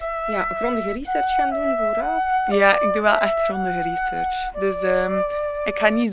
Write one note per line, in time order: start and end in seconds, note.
0.00 0.99 E5
1.05 1.51 F#5
1.51 2.01 E5
2.01 2.50 F#5
2.50 3.01 D5
3.05 3.52 E5
3.52 4.52 F#5
4.53 6.04 D5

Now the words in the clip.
ja, grondige research gaan doen vooraf? Ja, ik doe wel echt grondige research. Dus um, ik ga niet